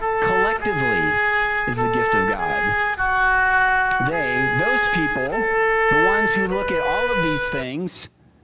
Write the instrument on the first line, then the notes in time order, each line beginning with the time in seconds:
oboe
0.00 A4
0.60 G#4
1.76 A4
2.38 G#4
2.97 F#4
4.11 G#4
5.31 A4
6.50 B4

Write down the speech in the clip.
collectively is the gift of God. They, those people, the ones who look at all of these things